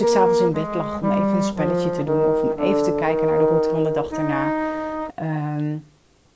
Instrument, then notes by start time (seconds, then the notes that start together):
bassoon
0.00 A#3
0.53 G#3
1.01 G3
1.56 F3
2.04 D#3
2.56 D3
3.04 D#3
4.10 D#4